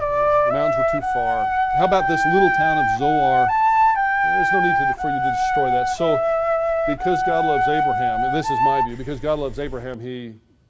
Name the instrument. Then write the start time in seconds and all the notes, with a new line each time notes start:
flute
0.00 D5
0.50 E5
1.00 F#5
1.98 G5
2.98 F#5
3.48 A5
3.95 G5
4.97 F#5
5.97 E5
6.97 F#5
8.42 A5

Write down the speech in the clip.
the mountains were too far. How about this little town of Zoar? There's no need to, for you to destroy that. So, because God loves Abraham, this is my view, because God loves Abraham, he,